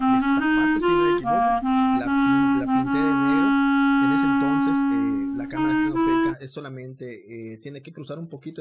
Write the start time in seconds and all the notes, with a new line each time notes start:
0.00 C4
0.20 C#4
0.39 D#4
0.80 F4
1.22 A#3
1.61 C4
2.02 C#4
2.64 C4
2.83 C#4
5.52 D#4
5.91 E4